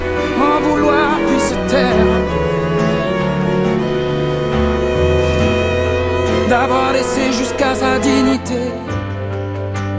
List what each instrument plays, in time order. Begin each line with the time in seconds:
0.00 cello B3, viola D#4, violin F#4 B4
0.38 cello A#3
0.74 cello G#3, violin G#4
0.80 viola E4
1.14 violin A#4 C#5
1.50 cello F#3, viola F#4, violin B4 D#5
2.26 cello E3, viola G#4, violin C#5
3.02 cello F#3, viola F#4, violin A#4
3.78 cello B2, violin B4 D#5
6.84 cello B3
7.20 cello A#3
7.60 cello G#3, viola G#4
7.98 violin E5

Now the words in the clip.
en vouloir puis se taire d'avoir laissé jusqu'à sa dignité